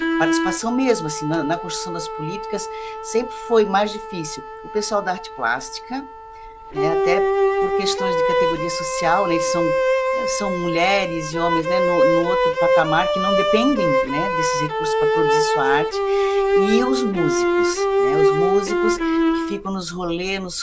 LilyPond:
\new Staff \with { instrumentName = "violin" } { \time 4/4 \tempo 4 = 98 e'4 a'2.~ | a'1~ | a'2. g'4~ | g'4 b'4 c''2~ |
c''2~ c''8 b'8 c''4 | b'8 c''8 d''4. c''8 b'4 | a'2 g'2 | f'4 g'4. f'8 e'4 | }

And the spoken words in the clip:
participação mesmo, assim, na, na construção das políticas, sempre foi mais difícil. O pessoal da arte plástica, né, até por questões de categoria social, né, eles são, né, são mulheres e homens né, no, no outro patamar que não dependem né, desses recursos para produzir sua arte, e os músicos, né, os músicos que ficam nos rolês, nos